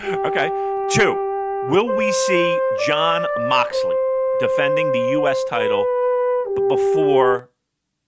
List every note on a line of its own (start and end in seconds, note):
0.03 1.85 G4
1.85 2.77 C5
2.77 3.70 D5
3.71 5.53 C5
5.53 6.45 B4
6.45 7.38 G4